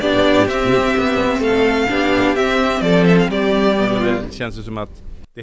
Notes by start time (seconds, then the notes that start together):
0.00 B3 D4 G4 D5
0.47 C4 E5
0.97 B3
1.39 A3 A4 F5
1.89 B3 D4 G4
2.35 C4 E5
2.81 F3 A4 D5
3.06 E5
3.18 F5
3.28 G3 G4 D5
3.77 B3
3.98 F4